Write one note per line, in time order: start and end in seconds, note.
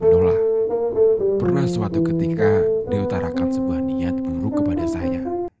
0.00 0.69 A3
0.69 0.93 A#3
0.94 1.18 A3
1.18 1.42 G3
1.42 1.90 F3
1.91 2.37 E3
2.37 2.85 A3
2.87 3.33 B3
3.33 4.51 C4
4.51 4.75 D4
4.76 5.00 E4
5.01 5.25 C4
5.25 5.48 F4